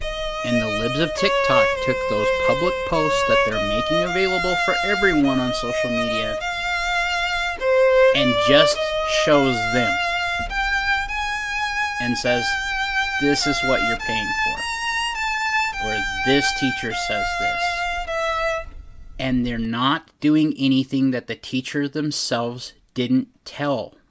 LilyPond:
\new Staff \with { instrumentName = "violin" } { \time 4/4 \tempo 4 = 103 dis''2 cis''4 c''4~ | c''4 cis''4 dis''4 f''4~ | f''4 dis''2 f''4~ | f''4 c''4 d''4 dis''4 |
f''2 g''4 gis''4~ | gis''4 g''2 f''4 | a''4 ais''4 a''4 g''4~ | g''4 f''2 e''4 | }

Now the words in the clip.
and the libs of TikTok took those public posts that they're making available for everyone on social media and just shows them and says, This is what you're paying for. Or this teacher says this. And they're not doing anything that the teacher themselves didn't tell